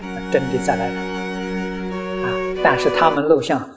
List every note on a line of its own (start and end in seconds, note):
0.00 2.55 F#3
0.00 1.91 C#4
0.00 2.55 A#4
0.00 1.90 F#5
1.90 3.17 F#4
1.90 2.54 C#5
2.55 3.17 B3
2.55 3.17 B4
2.55 3.17 D5